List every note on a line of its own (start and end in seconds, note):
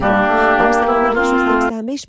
0.00 0.27 G3
0.00 1.15 A#3
0.00 0.86 D4
0.00 1.13 G4
0.27 0.56 A3
0.57 1.43 A#3
0.86 1.14 E4
1.14 1.70 C4
1.14 1.70 F4
1.44 1.70 A3